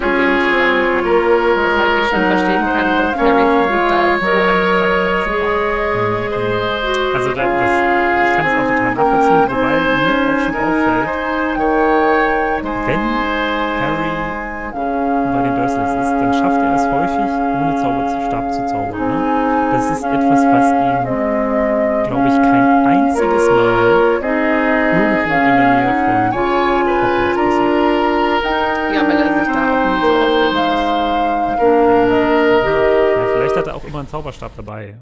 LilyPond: <<
  \new Staff \with { instrumentName = "flute" } { \time 4/4 \tempo 4 = 57 cis''2 fis''4 f''4 | dis''2. f''4 | gis''8 g''8 gis''2 g''4 | gis''2 f''2~ |
f''2 gis''4 f''4 | dis''4 f''4 cis''4 dis''4 | f''8 fis''8 gis''4 ais''4 g''4~ | g''4 f''4. dis''4. | }
  \new Staff \with { instrumentName = "oboe" } { \time 4/4 gis'4 ais'4. c''8 cis''4~ | cis''2 c''4 gis'4~ | gis'8 ais'8 c''4 ais'8 c''8 cis''4 | c''2 gis'2~ |
gis'1~ | gis'2 ais'4 gis'4~ | gis'4 cis''8 b'8 ais'2 | c''2 ais'2 | }
  \new Staff \with { instrumentName = "clarinet" } { \time 4/4 f'2 dis'4 cis'8 f'8 | ais'4 gis'4. fis'8 f'4 | dis'8 cis'8 dis'2.~ | dis'2 cis'2~ |
cis'2 dis'4 cis'4 | gis4 cis'4 f'4 dis'4 | cis'8 dis'8 f'2 dis'4~ | dis'2 d'4 g'4 | }
  \new Staff \with { instrumentName = "bassoon" } { \time 4/4 cis'8 c'8 ais8 gis8 fis8 gis8 ais8 gis8 | fis4 gis2 cis4 | c'8 ais8 c'8 cis'8 dis'4 dis4 | gis2 cis2~ |
cis2 c'4 cis'4 | c'4 cis'4 ais4 c'4 | cis'4 cis4 d'4 dis'8 d'8 | c'8 ais8 gis4 ais4 dis4 | }
>>